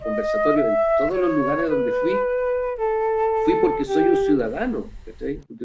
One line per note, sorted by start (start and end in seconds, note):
0.00 0.55 D#5
0.55 1.10 E5
1.13 1.68 C#5
1.68 2.77 B4
2.77 3.86 A4
3.86 4.41 G4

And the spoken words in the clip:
conversatorios, en todos los lugares donde fui, fui porque soy un ciudadano, ¿cachai? Porque